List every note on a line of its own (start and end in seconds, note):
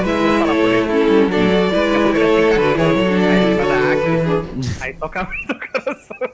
0.00 0.44 G#3
0.00 0.89 E4
0.00 0.42 B4
0.00 0.44 E5
0.44 1.07 A3
0.44 0.87 A4
0.44 0.86 C#5
0.87 1.29 C#4
0.87 1.29 E4
0.87 1.31 A4
1.08 1.27 G3
1.27 1.69 F#3
1.27 1.50 D4
1.27 1.72 A4
1.27 2.12 D5
1.51 1.70 F#4
1.70 2.15 G#3
1.70 2.54 E4
1.70 2.14 B4
2.12 2.56 A3
2.12 2.77 A4
2.12 2.54 C#5
2.56 2.77 D3
2.56 2.74 F#4
2.56 2.78 B4
2.74 2.94 E3
2.74 3.06 E4
2.74 2.95 G#4
2.74 3.18 C#5
2.94 3.57 F#3
2.94 4.21 A4
3.08 3.40 D4
3.18 3.60 D5
3.41 3.59 E4
3.59 4.03 D3
3.59 4.01 F#4
3.59 3.80 C#5
3.80 4.43 B4
4.03 4.45 E3
4.03 4.25 E4
4.23 4.46 D4
4.23 4.44 G#4